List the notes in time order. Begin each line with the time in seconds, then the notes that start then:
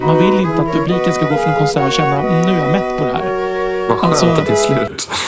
0.00 B3 D#4 F#4 B4
0.43 E3 E4 G#4
0.66 A#4 C#5
0.86 B3 F#4 B4 D#5
1.30 A#3 G#4 F5
1.54 G#3
1.73 A#3 F#4 C#5 F#5
2.17 B3 B4 D#5
3.15 F#3 A#4 C#5
4.01 B3 B4 D#5
4.23 A#3
4.43 G#3 G#4 E5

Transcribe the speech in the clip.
Man vill inte att publiken ska gå från en konsert och känna nu är jag mätt på det här. Vad skönt alltså, att det är slut.